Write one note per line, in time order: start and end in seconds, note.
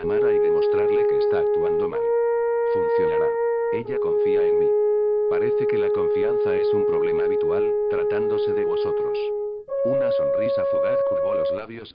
0.00 1.91 G#4
1.91 3.84 A#4
3.84 9.65 G#4
9.68 11.59 C#5